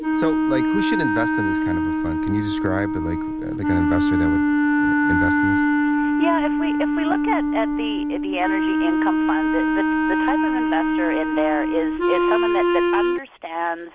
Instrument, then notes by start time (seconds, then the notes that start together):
clarinet
0.00 D#4
3.59 D4
8.39 D#4
11.98 F4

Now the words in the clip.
So, like, who should invest in this kind of a fund? Can you describe, like, like an investor that would uh, invest in this? Yeah, if we if we look at, at the the energy income fund, the, the the type of investor in there is is someone that, that understands